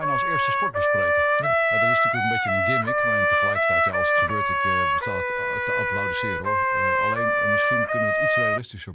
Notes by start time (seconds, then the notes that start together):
0.00 C#5
0.74 D5
1.42 E5
2.14 F#5
2.47 E5
2.86 D5
3.54 E5
3.93 D5
4.28 C#5
5.01 B4
6.44 C5
7.15 D5
7.87 D#5